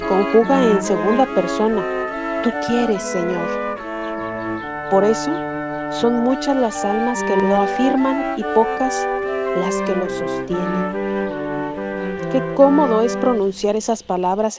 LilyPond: <<
  \new Staff \with { instrumentName = "flute" } { \time 4/4 \tempo 4 = 143 cis''2 c''4 cis''4 | dis''4 e''4 fis''4 e''4 | d''4 cis''2 fis''4~ | fis''1 |
g''4 ais''4 g''4 a''8 g''8 | fis''4 g''4 e''4 d''4 | c''4 d''4 b'4 a'4 | b'4 c''4 d''2 | }
  \new Staff \with { instrumentName = "trumpet" } { \time 4/4 gis'4 a'4 gis'2 | a'2. b'4~ | b'4 a'2.~ | a'1 |
d''2. e''4 | d''2~ d''8 c''4 b'8 | g'4 a'4 g'4 fis'4 | g'2 a'4 g'4 | }
  \new Staff \with { instrumentName = "horn" } { \time 4/4 e'4 dis'2 e'4 | fis'4 e'4 d'8 cis'8 b4~ | b4 e'2 d'4~ | d'1~ |
d'4 g'4. fis'8 e'4 | a'4 g'2~ g'8 f'8 | e'4 d'2.~ | d'4 e'4 a4 b4 | }
  \new Staff \with { instrumentName = "cello" } { \time 4/4 cis'4 fis4 gis4 cis'4 | c'4 cis'4 d'4 gis4~ | gis4 a4 a,4 d4~ | d2. d'4 |
ais4 g4 b4 cis'4 | d'8 c'8 b4 c'4 g4 | c4 fis4 g4 d4 | g8 fis8 e4 fis4 g4 | }
>>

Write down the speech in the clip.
conjuga en segunda persona, tú quieres, Señor. Por eso son muchas las almas que lo afirman y pocas las que lo sostienen. Qué cómodo es pronunciar esas palabras